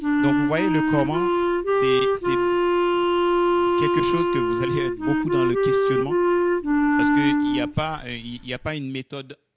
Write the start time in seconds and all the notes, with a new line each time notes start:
0.00 D4
0.53 D#4
1.10 F4
1.63 G4
2.21 F4
4.97 D#4
5.26 F4
5.52 G4
6.06 F4
6.61 D4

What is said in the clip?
Donc vous voyez le comment, c'est quelque chose que vous allez être beaucoup dans le questionnement parce qu'il n'y a pas il n'y a pas une méthode